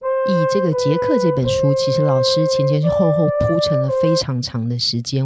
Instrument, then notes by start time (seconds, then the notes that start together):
horn
0.01 C5
0.71 B4
1.43 C5
2.83 D5
3.88 C5